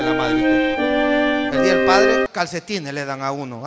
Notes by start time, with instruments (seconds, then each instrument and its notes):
0.00 tuba D#4, viola D#4, clarinet A#4, trumpet G5
0.40 clarinet C5
0.77 tuba B3, viola D4, clarinet D5
1.51 tuba C4, viola G4, clarinet C5, trumpet D#5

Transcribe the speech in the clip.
de la Madre usted. El día del padre, calcetines le dan a uno.